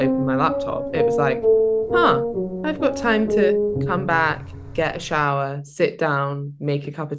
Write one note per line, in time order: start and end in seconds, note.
0.00 0.46 C4
0.46 0.93 C#4
0.94 1.41 A#3
1.41 1.88 A3
1.90 2.34 A#3
2.34 2.79 F#3
2.79 3.26 C#4
3.26 3.73 G#3
3.75 4.22 C#3